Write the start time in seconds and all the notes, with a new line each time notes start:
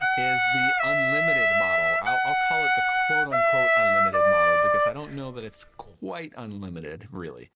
0.00 F#5
0.79 E5
2.05 F#5
3.31 E5
4.12 D5